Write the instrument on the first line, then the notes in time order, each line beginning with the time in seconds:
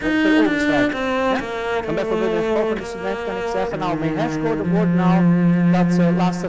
cello
0.01 D#4
0.45 D4
0.92 C4
1.39 A#3
1.84 A3
2.79 A#3
3.72 D#3
4.63 F3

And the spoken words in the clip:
Dat kan ik overschrijven. Ja? Kan bijvoorbeeld in het geval van die student kan ik zeggen, nou mijn hashcode wordt nou dat uh, laatste